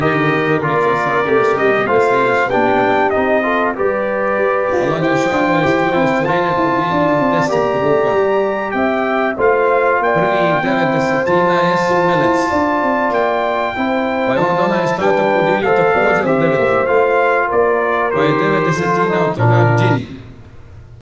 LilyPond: <<
  \new Staff \with { instrumentName = "trumpet" } { \time 4/4 \tempo 4 = 96 dis''4 d''4. dis''8 f''4 | g''4 dis''4 d''2 | g''2 a''2 | ais''2 g''4 f''4 |
g''2 a''2~ | a''4 g''2 a''4 | g''4 f''4 e''4 f''4 | d''4 c''2 ais'4 | }
  \new Staff \with { instrumentName = "horn" } { \time 4/4 ais'2. c''4 | g'4. a'8 b'2 | c''2. d''4~ | d''2 e''4 c''4 |
d''4 c''2. | d''2 c''2 | b'4 c''8 d''8 c''2 | ais'2 a'4 f'4 | }
  \new Staff \with { instrumentName = "trombone" } { \time 4/4 g'4 f'4 g'4 f'4 | d'4 dis'8 f'8 g'2~ | g'8 f'8 g'8 e'8 f'2 | g'2. f'4~ |
f'4 e'4 f'2~ | f'2 e'4 f'8 e'8 | d'4 a'4 g'4 f'4~ | f'4 g'4 f'8 dis'8 d'4 | }
  \new Staff \with { instrumentName = "tuba" } { \time 4/4 dis4 ais4 a8 g8 a4 | b4 c'4 g4 g'8 f'8 | e'8 d'8 e'8 c'8 f'8 e'8 d'8 c'8 | ais8 a8 g4 c'4 a4 |
ais4 c'4 f4 f'8 e'8 | d'8 c'8 ais4 c'4 f4 | g4 a8 b8 c'8 ais8 a4 | ais4 dis4 f4 ais,4 | }
>>